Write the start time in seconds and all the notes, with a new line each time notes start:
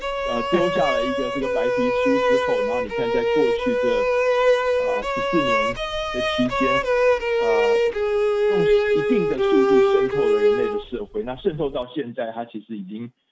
0.00 C#5
1.41 B4
2.89 A#4
3.58 B4
5.02 C#5
5.76 D#5
6.49 C#5
6.83 B4
7.19 A#4
7.93 G#4
9.37 G4
10.10 G#4